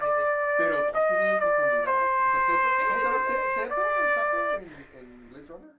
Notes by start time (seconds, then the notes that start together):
0.00 D5
0.94 D#5
1.40 D5
1.86 C5
3.69 D5